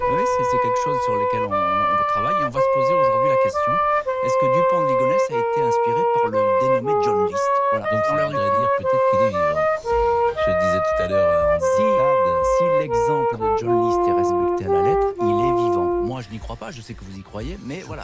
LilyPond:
\new Staff \with { instrumentName = "saxophone" } { \time 4/4 \tempo 4 = 119 b'2. d''4~ | d''4 c''2 d''4 | c''2~ c''8 ais'4.~ | ais'8 c''4 gis'4 cis''4 dis''8~ |
dis''8 cis''4 c''4 d''8 dis''8 ais'8~ | ais'8 dis''4. d''4 c''4~ | c''4. ais'4 a'8 f'4~ | f'4 g'4 f'2 | }